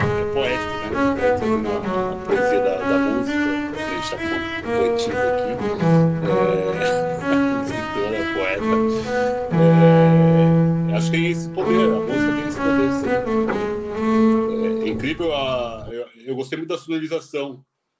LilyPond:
\new Staff \with { instrumentName = "double bass" } { \time 4/4 \tempo 4 = 129 gis4 dis'4 cis'8 b8 a8 gis8 | fis4 b4 cis'4 d'4 | dis'4 e'4 ais4 b4 | gis8 e4 fis4 b4 cis'8~ |
cis'8 dis'4 e'4 a4 b8~ | b8 e2.~ e8~ | e4 a4 d'4 cis'4 | b8 a8 gis4 a2 | }